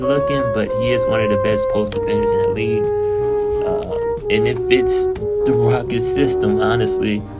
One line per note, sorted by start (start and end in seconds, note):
0.00 0.65 C#5
0.65 1.92 C5
1.92 2.55 A#4
2.55 3.84 G#4
3.88 4.20 A#4
4.21 4.52 G#4
4.52 5.16 F#4
5.17 5.80 G#4
5.80 7.09 F#4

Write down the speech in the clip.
looking, but he is one of the best post defenders in the league. Uh, and it fits the Rockets system, honestly,